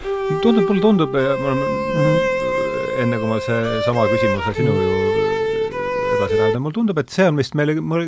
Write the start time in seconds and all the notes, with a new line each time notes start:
0.02 G4
1.17 C5
3.63 D5
3.94 C5
4.36 A#4
4.54 A4
5.71 B4
6.28 A4